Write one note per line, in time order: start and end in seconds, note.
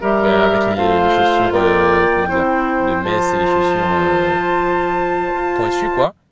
0.00 0.77 G3
0.00 0.76 G4
0.00 0.76 A#4
0.00 0.75 E5
0.75 1.50 A3
0.75 2.27 F4
0.75 1.53 C5
0.75 1.51 F5
1.50 2.26 A#3
1.50 2.28 D5
1.50 3.03 G5
2.27 3.04 C4
2.27 3.03 E4
2.27 6.05 C5
3.03 5.32 F3
3.03 6.05 F4
3.03 6.05 A5
5.33 6.05 F4